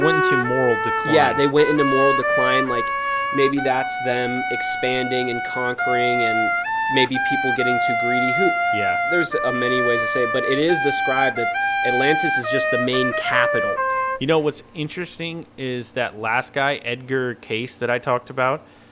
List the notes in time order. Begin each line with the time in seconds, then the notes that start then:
0.00 F#4
0.43 A4
1.57 B4
1.76 C#5
2.21 D5
2.66 C#5
3.56 F#5
5.77 F5
6.63 A5
7.13 G5
7.57 F5
9.30 D5
10.68 G5
11.35 F5
11.54 G5
12.43 D#5
12.92 D5
13.11 D#5
13.23 F5
13.32 D5
13.77 C5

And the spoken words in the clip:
went into moral decline. Yeah, they went into moral decline. Like maybe that's them expanding and conquering, and maybe people getting too greedy. Who yeah. there's uh, many ways to say it, but it is described that Atlantis is just the main capital. You know what's interesting is that last guy, Edgar Cayce, that I talked about,